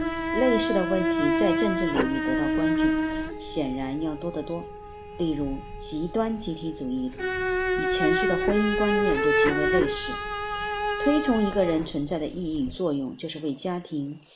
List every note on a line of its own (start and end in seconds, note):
0.00 1.96 E4
2.01 3.29 D#4
3.29 7.19 G#4
7.19 8.49 F#4
8.50 9.15 G#4
9.15 9.47 A4
9.49 9.82 F#4
9.82 11.77 G#4